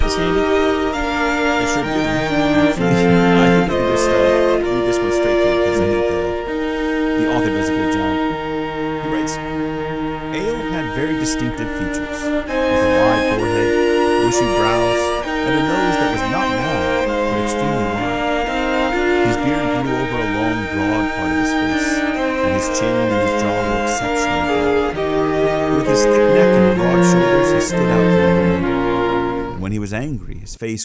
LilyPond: <<
  \new Staff \with { instrumentName = "violin" } { \time 4/4 \tempo 4 = 65 dis''4 f''4 g''4 f''4 | dis''4 d''2 g''4~ | g''1~ | g''4. gis''4 ais''4.~ |
ais''8 g''2 f''4.~ | f''4. g''2~ g''8~ | g''4 f''2 dis''4 | c''4 cis''4 c''4 ais'4 | }
  \new Staff \with { instrumentName = "violin" } { \time 4/4 ais'2. a'4 | c''4 ais'2.~ | ais'1~ | ais'4. c''4 ais'4 d''8~ |
d''8 ais'4 c''2 ais'8~ | ais'1 | c''2 ais'8 gis'8 g'4 | gis'4 ais'4 a'4 f'4 | }
  \new Staff \with { instrumentName = "viola" } { \time 4/4 g'4 d'4 dis'8 d'8 c'4 | f'2. dis'4~ | dis'1~ | dis'4 d'8 dis'4 f'4.~ |
f'8 dis'2. d'8 | dis'8 f'8 d'8 dis'2~ dis'8~ | dis'2 d'4 dis'4~ | dis'4 f'4 dis'8 cis'4. | }
  \new Staff \with { instrumentName = "cello" } { \time 4/4 dis'4 ais4 dis4 f4 | a4 ais2 dis'4~ | dis'4 dis2~ dis8 dis'8~ | dis'8 d'4 c'4 d'4 ais8~ |
ais8 dis'8 d'8 c'8 ais8 gis4 ais8 | c'8 d'8 ais8 dis'2 d'8 | c'8 ais8 gis4 ais4 dis4 | gis8 fis8 f8 dis8 f4 ais,4 | }
>>